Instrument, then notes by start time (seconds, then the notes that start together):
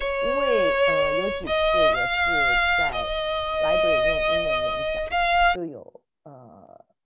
violin
0.00 C#5
1.46 D#5
1.94 F5
2.92 D#5
5.10 F5